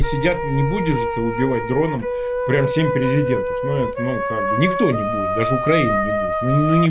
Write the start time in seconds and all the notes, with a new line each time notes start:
0.01 A#4
2.01 B4
3.94 C#5
4.91 D#5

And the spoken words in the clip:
сидят, не будешь же ты убивать дроном прям 7 президентов. Ну, это, ну, как бы, никто не будет, даже Украина не будет. Ну, ну не